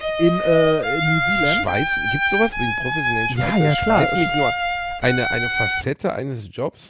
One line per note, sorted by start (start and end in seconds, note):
0.00 0.82 D#5
0.82 1.66 F5
1.67 2.50 G5
2.51 3.34 G#5
3.36 5.01 F5
5.01 5.82 F#5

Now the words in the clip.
in, äh, in New Zealand. Schweiß, gibt's sowas wegen professionellen Ja, Schweißer? ja, Ist klar. Schweiß nicht nur eine, eine Facette eines Jobs?